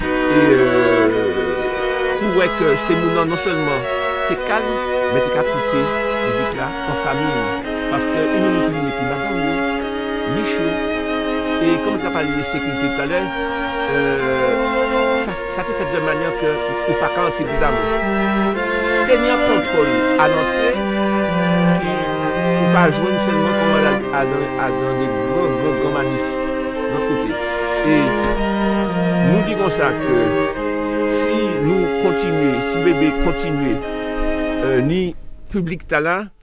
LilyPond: <<
  \new Staff \with { instrumentName = "violin" } { \time 4/4 \tempo 4 = 55 b'8 cis''8 dis''4 e''4 fis''8 e''8 | dis''4 e''4 fis''4 dis''4 | f''4 dis''2 f''4 | g''4 f''4 cis''4 d''4 |
e''4 f''4. dis''8 d''4 | dis''4 d''4 c''2~ | c''4 d''4 dis''4. cis''8 | c''4 f''2 dis''4 | }
  \new Staff \with { instrumentName = "violin" } { \time 4/4 fis'4 b'2 cis''4 | b'2 ais'4 gis'4~ | gis'1 | ais'4 c''4 ais'2~ |
ais'4 c''8 d''8 c''4 b'4 | c''4 b'4 g'2~ | g'8 a'8 ais'2 gis'8 g'8 | gis'1 | }
  \new Staff \with { instrumentName = "cello" } { \time 4/4 dis'8 e'8 fis'4 gis'4 fis'4~ | fis'4 gis'4 cis'4 dis'4 | cis'4 dis'2 cis'4~ | cis'4 c'4 f'2 |
g'4 f'8 d'8 dis'8 f'8 g'4~ | g'4. f'8 dis'2~ | dis'4 f'4 ais4 dis'4~ | dis'4 cis'2 dis'4 | }
  \new Staff \with { instrumentName = "cello" } { \time 4/4 b4. ais8 gis4 ais4 | b4 gis4 ais4 c'4 | cis'2 c'4 cis'4 | ais4 a4 ais2 |
a8 g8 a8 b8 c'4 g8 f8 | dis8 f8 g4 c2 | c'4 ais8 gis8 g8 f8 dis4 | gis4 cis'2 c'4 | }
>>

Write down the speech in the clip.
E euh, pou wè ke se mounan non selman te kalm, men te ka koute musique là en famille. Parce que y a des gens qui viennent et puis madame yo. Et comme tu as parlé de sécurité tout à l'heure, euh, ça, ça fait de manière que ou pas entrer bizarrement. Tenir contrôle à l'entrée qui ou qu'à joindre seulement quand on va dans, dans, des grands, grands, grands manifs d'autre côté. Et nous disons ça que si nous continuons, si bébé continue, euh, ni public talent,